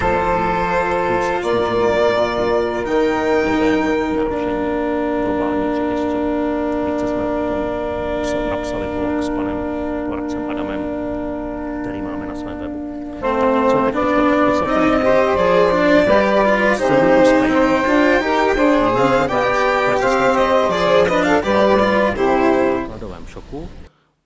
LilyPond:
<<
  \new Staff \with { instrumentName = "violin" } { \time 4/4 \tempo 4 = 84 c''2 d''2 | g''2 f''2~ | f''1~ | f''1~ |
f''1~ | f''8 dis''4 d''2 c''8~ | c''8 g''2 f''8 g''4 | f''8 dis''8 d''8 dis''16 f''16 d''4 c''4 | }
  \new Staff \with { instrumentName = "saxophone" } { \time 4/4 a'2 ais'2~ | ais'1~ | ais'1~ | ais'1~ |
ais'2~ ais'8 c''4 d''8~ | d''4 c''4. b'4 g'8~ | g'8 c''4 ais'8 c''4 d''4 | c''4. b'16 a'16 b'4 g'4 | }
  \new Staff \with { instrumentName = "cello" } { \time 4/4 f'1 | dis'2 d'2~ | d'1~ | d'1~ |
d'2~ d'8 c'4 d'8~ | d'8 dis'8 g'8 gis'8 d'8 g'8 f'8 dis'8~ | dis'4 f'8 g'8 gis'4 g'4~ | g'4 gis'8 d'8 g'8 f'8 e'4 | }
  \new Staff \with { instrumentName = "bassoon" } { \time 4/4 f2 ais4 ais,4 | dis2 ais2~ | ais1~ | ais1~ |
ais2~ ais8 a4 b8~ | b8 c'4 f4 g4 c8~ | c8 c'8 d'8 dis'8 d'8 c'8 b4 | c'4 f4 g4 c4 | }
>>